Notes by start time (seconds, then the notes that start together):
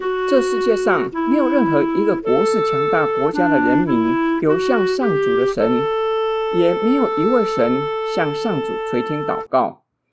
0.00 F#4
1.12 E4
2.23 A4
3.33 D4
3.85 E4
4.46 F#4
4.99 G4
5.57 A4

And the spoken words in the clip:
这世界上没有任何一个国势强大国家的人民有向上主的神。也没有一位神向上主垂听祷告，